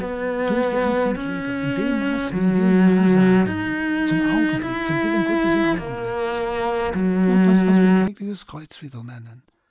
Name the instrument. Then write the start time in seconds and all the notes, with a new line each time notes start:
cello
0.00 B3
1.15 C#4
2.31 F#3
3.46 D#4
4.62 E4
5.77 A#3
6.93 F#3